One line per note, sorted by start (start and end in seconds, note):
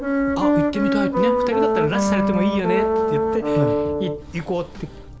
0.00 0.38 C#4
0.39 0.72 D4
0.72 1.10 C#4
1.12 1.49 B3
1.49 1.87 A3
1.91 2.62 G3
2.62 3.38 A3
3.40 4.16 D3